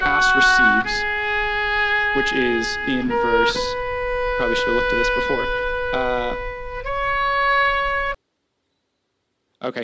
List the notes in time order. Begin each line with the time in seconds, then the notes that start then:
0.00 F#4
0.84 G#4
3.09 A#4
3.54 B4
6.84 C#5